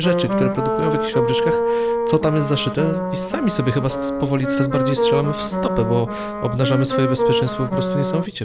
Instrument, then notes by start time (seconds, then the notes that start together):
bassoon
0.02 F3
0.27 G3
0.55 A3
1.12 A#3
2.20 G#3
2.76 F#3
3.29 G#3
3.87 C#3
4.41 C#4
4.69 C4
4.95 A#3
5.21 G#3
5.50 F#3
6.05 G#3
6.58 C#4
6.89 C4
7.16 A#3
7.44 G#3
7.69 F#3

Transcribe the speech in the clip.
rzeczy, które produkują w jakichś fabryczkach, co tam jest zaszyte? I sami sobie chyba powoli coraz bardziej strzelamy w stopę, bo obnażamy swoje bezpieczeństwo po prostu niesamowicie